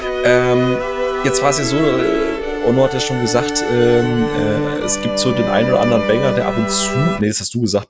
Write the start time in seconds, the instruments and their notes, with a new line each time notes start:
0.00 cello B3, viola F#4, violin B4 D#5
0.80 viola G4, violin E5
1.59 cello C#4, viola E4, violin A4
2.39 cello D4, viola D4, violin F#5
4.02 cello D3
4.80 cello G3, violin B4 D5
6.40 viola G4, violin E5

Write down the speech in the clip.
ähm, jetzt war es ja so, äh, Ono hat ja schon gesagt, ähm, äh, es gibt so den einen oder anderen Banger, der ab und zu, nee, das hast du gesagt,